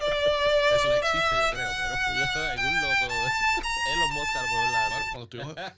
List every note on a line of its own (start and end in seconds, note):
0.00 1.02 D5
1.02 1.54 E5
1.54 2.56 F#5
2.56 3.08 G5
3.08 3.60 A5
3.63 4.11 A#5
4.11 5.14 A5